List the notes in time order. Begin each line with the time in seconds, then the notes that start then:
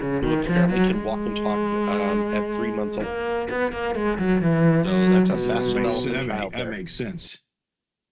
0.00 C#3
0.22 D#3
0.48 F3
0.68 F#3
0.91 G#3
3.02 A#3
3.50 B3
3.72 A#3
3.95 G#3
4.18 F#3
4.41 E3
4.85 F#3
5.32 B2